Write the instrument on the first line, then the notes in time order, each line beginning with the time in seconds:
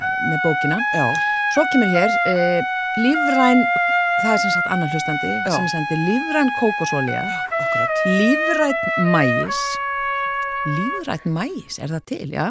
trumpet
0.00 F#5
0.78 G#5
1.55 F#5
1.94 F5
2.34 F#5
3.13 F5
4.69 F#5
5.52 G#5
7.07 F#5
7.50 E5
7.88 D#5
8.68 E5
9.05 D#5
9.47 C#5